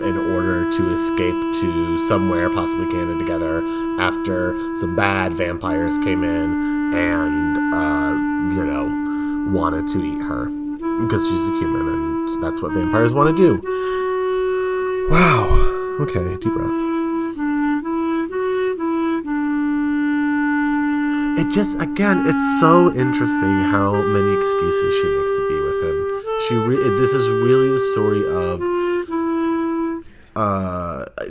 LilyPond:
\new Staff \with { instrumentName = "clarinet" } { \time 4/4 \tempo 4 = 64 e'1~ | e'2 d'2~ | d'2.~ d'8 e'8~ | e'4. dis'8 e'8 fis'4.~ |
fis'4. e'4 d'8 e'8 fis'8 | e'8 d'2. cis'8~ | cis'8 d'4 g'2~ g'8 | a'8 g'2 f'8 e'4 | }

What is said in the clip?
in order to escape to somewhere possibly canada together after some bad vampires came in and uh you know wanted to eat her because she's a human and that's what vampires want to do. Wow. Okay, deep breath. It just again, it's so interesting how many excuses she makes to be with him. She re- this is really the story of uh,